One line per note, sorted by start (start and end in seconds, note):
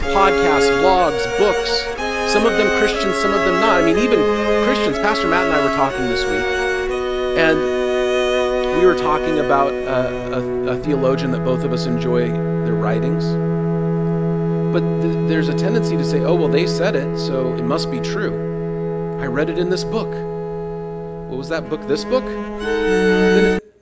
0.01 1.00 C#4
0.01 0.95 G#4
0.01 1.99 C#5
0.01 0.97 F5
0.95 1.98 A#3
0.95 1.94 A#4
0.95 1.95 F#5
1.96 2.94 C4
1.96 5.89 G#4
1.96 2.94 D#5
1.96 2.44 G#5
2.44 2.94 F#5
2.94 3.93 C#4
2.94 3.92 C#5
2.94 3.92 E5
3.93 4.90 G#3
3.93 4.91 C5
3.93 4.92 D#5
4.90 5.89 C#4
4.90 6.86 C#5
4.90 5.90 E5
5.90 6.87 A#3
5.90 10.82 F#4
5.90 6.88 F#5
6.86 9.82 B3
6.86 22.60 B4
6.86 10.31 D#5
9.83 10.82 B2
10.31 22.59 E5
10.83 21.64 E3
10.83 22.62 G#4
21.64 22.86 G#3
22.59 23.59 D#4
22.59 23.59 A4
22.59 23.58 F#5
22.86 23.59 F#3